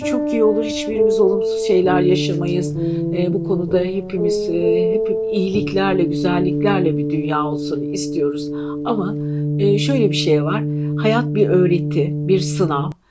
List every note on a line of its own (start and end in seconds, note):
0.00 0.93 D4
0.93 1.83 A3
1.83 2.74 D3
2.74 3.66 E3
3.69 4.15 F#3
4.16 4.59 G#3
4.59 5.52 A3
5.53 12.92 D3